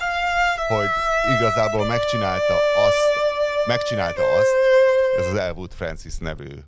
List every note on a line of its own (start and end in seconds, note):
0.00 0.57 F5
0.57 1.77 E5
1.79 4.16 D5
4.16 5.36 C5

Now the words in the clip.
hogy igazából megcsinálta azt, megcsinálta azt, ez az Elwood Francis nevű,